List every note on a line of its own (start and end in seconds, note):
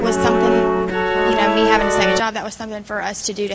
0.00 1.10 F#3
0.00 0.88 A3
0.00 0.91 C#4
0.00 0.89 F#4
0.89 1.33 F#4
0.89 2.20 A4
0.89 1.76 C#5
1.14 1.33 G#3
1.33 1.77 A3
1.33 1.78 E4
1.77 2.00 G#3
1.77 2.20 F#4
1.77 2.20 D5
2.00 2.20 F#3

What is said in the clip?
was something, you know, me having a second job, that was something for us to do to